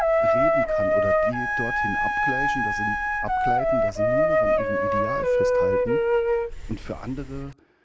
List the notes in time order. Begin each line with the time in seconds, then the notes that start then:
0.00 E5
0.66 D#5
1.32 G#5
3.26 F#5
3.58 E5
3.95 D#5
4.57 C#5
5.23 B4
5.85 A#4